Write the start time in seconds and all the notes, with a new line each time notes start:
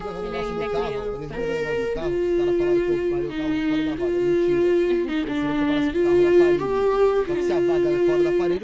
0.00 G#4
1.33 A#4
2.00 F4
3.29 D#4
3.98 F4
5.08 D#4
5.27 D4
5.93 F4
6.58 G4
7.26 F4